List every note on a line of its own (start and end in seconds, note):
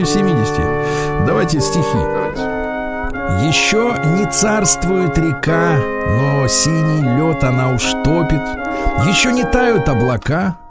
0.00 1.54 D3
0.00 1.54 F#4
0.00 1.56 A4
0.00 1.56 D5
1.54 2.32 G3
1.54 2.32 D4
1.54 2.35 A#4
1.54 1.95 C#5
1.95 2.34 B4
2.33 3.12 C4
2.33 3.11 D#4
2.33 2.72 A4
2.33 3.12 F#5
2.72 9.34 G#4
3.12 5.44 C#4
3.12 3.89 C#4
3.12 5.46 F5
3.89 5.45 C#3
5.44 7.01 G#3
5.44 7.00 C4
5.44 7.01 D#5
7.01 7.79 C#4
7.01 7.80 C#4
7.01 7.79 F5
7.80 8.56 C4
7.80 8.58 D#4
7.80 8.57 F#5
8.56 9.34 C#4
8.56 10.12 C#4
8.56 9.35 F5
9.36 10.12 A#3
9.36 10.12 A#4
9.36 10.12 G5